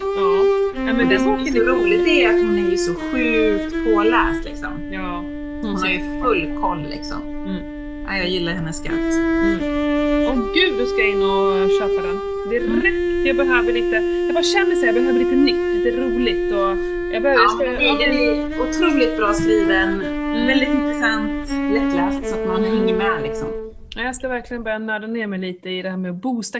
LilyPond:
\new Staff \with { instrumentName = "viola" } { \time 4/4 \tempo 4 = 81 g'4 c'4 f'2 | dis'4 e'4 d'2~ | d'1 | e'4 d'4 g'2~ |
g'4 f'2.~ | f'1 | d'4 dis'4 e'4 d'4~ | d'4 cis'4 a2 | }